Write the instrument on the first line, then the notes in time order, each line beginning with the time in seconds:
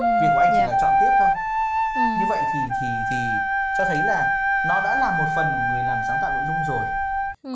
flute
0.00 F5
0.70 G5
1.34 A5
2.69 G5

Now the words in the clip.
việc của anh chỉ dạ. là chọn tiếp thôi ừ. như vậy thì thì thì cho thấy là nó đã là một phần của người làm sáng tạo nội dung rồi ừ.